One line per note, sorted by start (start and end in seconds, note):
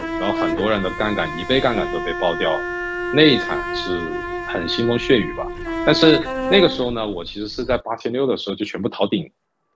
0.00 0.57 E4
0.60 5.65 F4
5.65 6.22 E4
6.24 6.81 C4